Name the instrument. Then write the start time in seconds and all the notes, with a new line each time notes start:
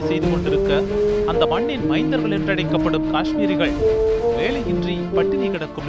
tuba
0.00 D#3
0.21 F3
0.44 G3
0.87 G#3
1.32 A#3
1.79 D#3
2.67 D#4
3.34 D4
3.78 A3
4.20 A#3
4.65 F3
5.11 G3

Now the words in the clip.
செய்து கொண்டிருக்க அந்த மண்ணின் மைந்தர்கள் என்றழைக்கப்படும் காஷ்மீரிகள் வேலையின்றி பட்டினி கிடக்கும்